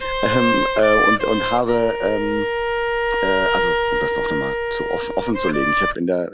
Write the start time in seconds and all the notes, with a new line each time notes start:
0.00 C5
0.82 D5
1.19 C5
1.67 A#4
5.33 C5
5.53 D5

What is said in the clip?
ähm, äh, und, und habe ähm, äh, also um das noch nochmal zu offen, offen zu legen, ich habe in der,